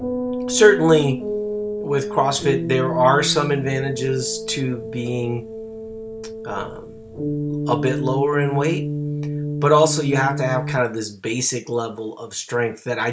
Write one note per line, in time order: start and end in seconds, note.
0.00 1.18 B3
1.18 2.38 G#3
2.41 3.58 E3
3.58 7.17 A3
7.17 10.77 D3